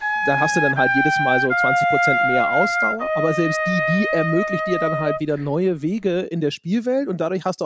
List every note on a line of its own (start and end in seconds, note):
0.00 0.75 G#5
0.75 1.49 G5
1.49 2.99 F5
2.99 5.24 D#5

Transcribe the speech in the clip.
Da hast du dann halt jedes Mal so 20 Prozent mehr Ausdauer, aber selbst die, die ermöglicht dir dann halt wieder neue Wege in der Spielwelt und dadurch hast du